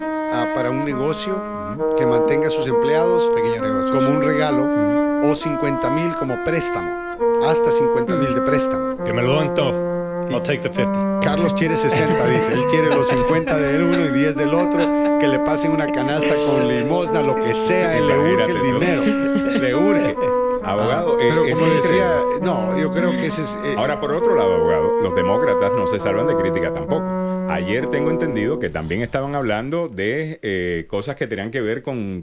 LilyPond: \new Staff \with { instrumentName = "bassoon" } { \time 4/4 \tempo 4 = 67 dis'4 gis4 dis4 ais4 | c'4 d'4 e'4 f'4 | ais4 c'4 f2 | g4 a4 b4 cis'4 |
d'2 d4 a4 | b4 cis'4 d'8 b8 gis8 ais8 | b4 fis4 gis4 ais4 | b4 e4 fis4 b,4 | }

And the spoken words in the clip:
ah, para un negocio que mantenga a sus empleados Pequeños negocios. como un regalo o 50 mil como préstamo. Hasta 50 mil de préstamo. Que me lo den todo. I'll take the 50. Carlos quiere 60, dice. Él quiere los 50 del uno y 10 del otro. Que le pasen una canasta con limosna, lo que sea. Él le urge el tú. dinero. Le urge. Abogado, Ah, eh, pero como increíble. decía, no, yo creo que ese es. eh, Ahora, por otro lado, abogado, los demócratas no se salvan de crítica tampoco. Ayer tengo entendido que también estaban hablando de eh, cosas que tenían que ver con,